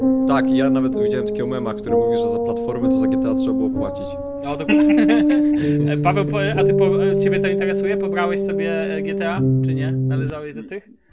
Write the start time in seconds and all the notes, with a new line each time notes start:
0.00 C4
0.92 G#3
1.88 A#3
2.81 C4
3.75 C#4
4.67 D4
5.59 D3
6.55 G3
9.36 C3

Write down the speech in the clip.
Tak, ja nawet widziałem takiego mema, który mówi, że za platformy to za GTA trzeba było płacić. O, dokładnie. Paweł, a ty po, ciebie to interesuje? Pobrałeś sobie e, GTA, czy nie? Należałeś do tych?